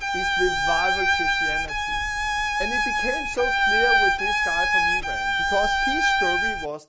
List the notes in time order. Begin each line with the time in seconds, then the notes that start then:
0.00 G5
1.68 G#5
3.37 G5
4.18 G#5
5.02 G5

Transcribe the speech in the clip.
It's revival Christianity. And it became so clear with this guy from Iran because his story was